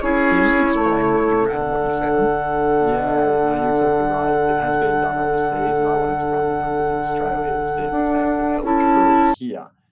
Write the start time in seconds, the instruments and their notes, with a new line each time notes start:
0.00 bassoon C#4, clarinet E4, oboe G#4, flute C#5
0.75 bassoon A3, oboe A4
1.47 bassoon D3, clarinet D4, flute F#5
7.91 bassoon D4
8.62 bassoon C#4, clarinet E4, flute A5